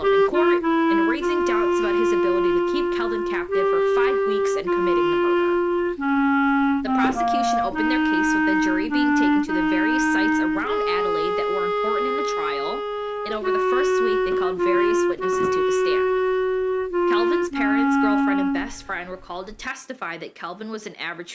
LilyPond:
\new Staff \with { instrumentName = "clarinet" } { \time 4/4 \tempo 4 = 103 g'8 f'8 e'4 f'2~ | f'2 g'2 | f'2~ f'16 cis'4. c'16~ | c'16 ais4 dis'2 d'8.~ |
d'16 dis'2 gis'4.~ gis'16~ | gis'2. fis'4~ | fis'4 f'4 fis'2~ | fis'4 f'4 cis'2 | }